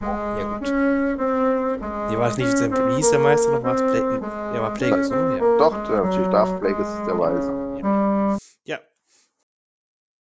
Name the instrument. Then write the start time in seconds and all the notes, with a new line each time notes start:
bassoon
0.01 G#3
0.60 C#4
1.17 C4
1.81 G#3
2.38 C#4
2.70 C4
3.01 A#3
3.62 C4
4.20 G#3
4.79 C#4
5.09 C4
5.39 A#3
5.70 G#3
6.01 F#3
6.61 G#3
7.21 C#3
7.82 G3